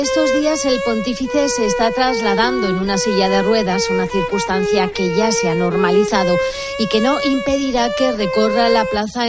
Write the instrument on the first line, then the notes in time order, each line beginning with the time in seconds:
violin
0.02 C5
0.41 C#5
1.24 B4
2.04 A#4
2.42 F#4
2.86 B4
3.67 A#4
4.10 B4
4.30 A#4
4.51 G#4
4.93 A#4
5.70 G#4
6.11 C5
6.52 C#5
7.76 D5
8.18 C5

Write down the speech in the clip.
estos días el pontífice se está trasladando en una silla de ruedas, una circunstancia que ya se ha normalizado y que no impedirá que recorra la plaza